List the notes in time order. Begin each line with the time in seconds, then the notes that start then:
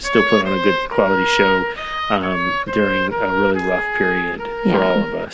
0.03 C#5
0.44 C5
0.91 A#4
1.76 D#5
2.21 C#5
2.67 C5
3.10 A#4
3.53 G#4
4.38 A#4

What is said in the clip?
still put on a good quality show um, during a really rough period Yeah. for all of us.